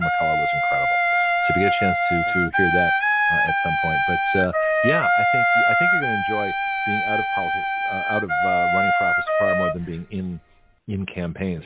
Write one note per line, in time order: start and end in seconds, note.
0.00 2.50 F5
2.52 3.00 G5
3.00 3.47 G#5
3.47 4.47 G5
4.52 5.01 D#5
5.01 6.01 F5
6.01 8.26 G5
8.28 9.26 F5
9.26 9.76 D#5